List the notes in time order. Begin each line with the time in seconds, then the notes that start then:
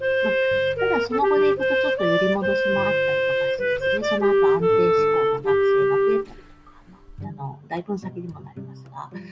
0.00 C5
0.77 A#4
1.10 A4
1.21 G4
1.56 C5
1.97 D5
2.41 C5
3.59 B4
3.80 C5
4.01 D5
4.20 G4
4.59 A4
5.44 G4